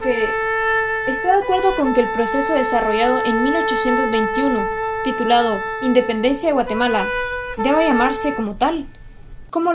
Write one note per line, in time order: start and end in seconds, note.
0.00 1.37 A4
1.40 1.83 B4
1.83 6.64 A4
6.66 7.57 B4
7.57 8.49 A4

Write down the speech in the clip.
que Está de acuerdo con que el proceso desarrollado en 1821, titulado Independencia de Guatemala, deba llamarse como tal. ¿Cómo